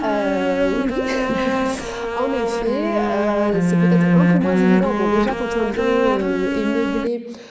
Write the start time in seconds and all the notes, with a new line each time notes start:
0.00 C#4
0.89 C4
1.78 A#3
2.66 G#3
3.53 F3
4.42 F#3
4.83 G#3
5.29 A#3
5.77 C4
6.20 C#4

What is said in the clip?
Euh, oui. en effet, euh, c'est peut-être un peu moins évident. Bon, déjà, quand un bien euh, est meublé,